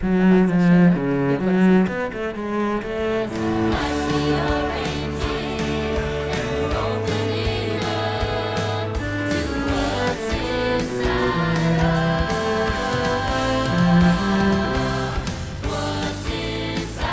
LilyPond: \new Staff \with { instrumentName = "cello" } { \time 4/4 \tempo 4 = 127 fis4 f4 cis4 fis4 | b8 a8 gis4 a4 a,4 | d2 a2~ | a1~ |
a2. d'4 | cis'4 b8 a8 b4 b,4 | e2 a4 b4 | c'4 f4 g4 c4 | }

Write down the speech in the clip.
la panza llena y el corazón contento.